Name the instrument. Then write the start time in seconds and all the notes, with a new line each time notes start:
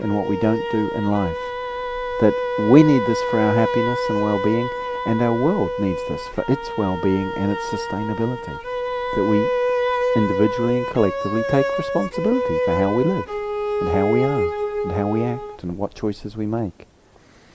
violin
0.00 A#4
1.13 B4
6.36 A#4
8.63 B4
10.96 C#5
12.12 B4
13.26 G#4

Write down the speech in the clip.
and what we don't do in life. That we need this for our happiness and well being, and our world needs this for its well-being and its sustainability. That we individually and collectively take responsibility for how we live and how we are and how we act and what choices we make.